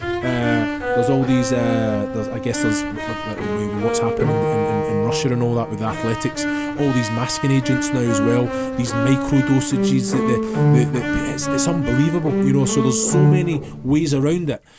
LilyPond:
\new Staff \with { instrumentName = "double bass" } { \time 4/4 \tempo 4 = 142 f'8 e'8 d'4 b4 c'4~ | c'2 d'4 dis'4 | gis4 ais4 dis2~ | dis2 dis'4 d'4 |
dis'2 d'4 cis'4 | c'4 cis'4 d'4 g4 | a4 d4 d'4 cis'4 | d'4 g4 a4 d4 | }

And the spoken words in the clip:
uh, there's all these. Uh, there's, I guess there's with, with what's happening in, in, in Russia and all that with athletics. All these masking agents now as well. These micro dosages that the, the, the it's, it's unbelievable. You know, so there's so many ways around it